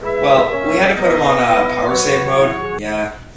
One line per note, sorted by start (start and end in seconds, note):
0.00 0.47 G#3
0.00 0.48 E4
0.00 0.48 B4
0.00 0.95 E5
0.47 0.94 A#3
0.47 0.96 C#4
0.47 0.95 C#5
0.95 1.90 B3
0.95 1.41 D#4
0.95 2.36 B4
0.95 1.88 D#5
1.41 1.87 E4
1.87 2.79 F#3
1.87 2.79 F#4
1.87 2.79 C#5
2.36 2.59 E4
2.59 2.79 G#4